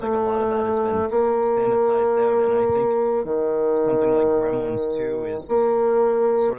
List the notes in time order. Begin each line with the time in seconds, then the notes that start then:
0.00 A3
1.10 A#3
3.24 D#3
5.48 A#3